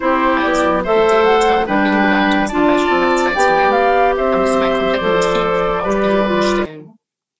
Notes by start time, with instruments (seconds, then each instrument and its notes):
0.00 bassoon C4, clarinet E4, oboe G4, flute C5
0.41 bassoon B3, flute D5
0.83 bassoon A3, clarinet A4, oboe C5, flute E5
1.24 flute F#5
1.66 bassoon G3, clarinet D4, oboe B4, flute G5
2.47 bassoon D4, clarinet F4, oboe D5, flute A5
2.89 bassoon C4
3.34 bassoon B3, clarinet G4, flute G5
3.71 flute F5
4.16 bassoon C4, oboe C5, flute E5
4.96 bassoon F3, clarinet A4, flute D5
5.83 bassoon G3, clarinet G4, oboe B4
6.25 clarinet F4